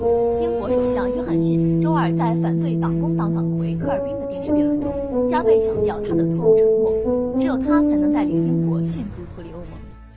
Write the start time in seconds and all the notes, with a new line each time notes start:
0.00 A#3
0.67 B3
1.26 E3
3.82 C#4
4.47 D4
4.81 C#4
5.12 B3
5.42 A3
5.75 G#3
6.09 E3
6.41 A3
7.04 B3
7.33 C4
7.65 D4
8.28 E3